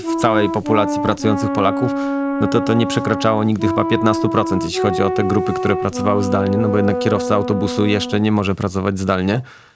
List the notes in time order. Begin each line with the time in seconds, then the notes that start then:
0.00 E4
0.60 D4
1.15 C#4
3.55 E4
4.70 F#4
5.87 B3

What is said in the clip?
w całej populacji pracujących Polaków no to to nie przekraczało nigdy chyba 15%, jeśli chodzi o te grupy, które pracowały zdalnie, no bo jednak kierowca autobusu jeszcze nie może pracować zdalnie,